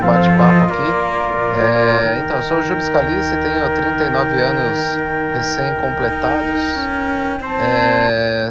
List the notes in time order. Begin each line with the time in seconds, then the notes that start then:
0.00 F3 C4 A4 F5
0.37 F4 D#5
0.69 A#3 A#4 D5
1.33 A#2
2.03 D#3 D#4 G5
6.08 D#4
6.75 C#4
7.40 C4 C5 A5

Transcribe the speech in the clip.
bate-papo aqui. É, então, eu sou o Júlio Scalice, tenho 39 anos recém-completados. É,